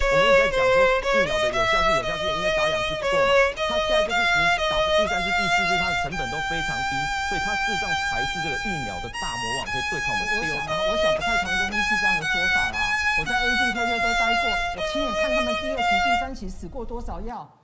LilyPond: \new Staff \with { instrumentName = "violin" } { \time 4/4 \tempo 4 = 118 cis''4 c''4 cis''8 dis''8 e''4 | dis''2 cis''4 dis''4 | f''4 dis''4 f''2 | g''1~ |
g''2 ais''4 gis''4~ | gis''4 dis''4 f''8 fis''8 gis''4 | fis''4 gis''4 fis''4 f''4~ | f''4 dis''2 f''4 | }